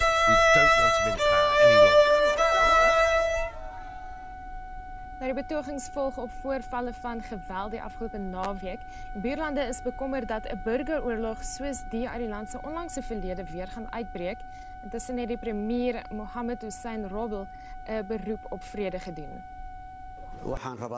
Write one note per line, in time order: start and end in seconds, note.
0.00 1.15 E5
1.18 2.36 D5
2.37 3.51 E5
3.51 20.57 F#5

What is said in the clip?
We don't want him in power any longer. Nou die betogings volg op voorvalle van geweld die afgelope naweek. Die buurlande is bekommerd dat 'n burgeroorlog soos die uit die land se onlangse verlede weer gaan uitbreek. Intussen het die premier Mohammed Hussein Roble 'n beroep op vrede gedoen.